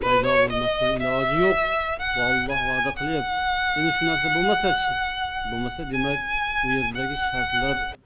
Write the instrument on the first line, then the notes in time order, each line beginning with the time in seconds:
violin
0.01 B4
0.23 C#5
0.49 D#5
0.99 E5
1.98 F#5
2.49 G#5
2.96 F#5
5.93 G#5
6.94 F#5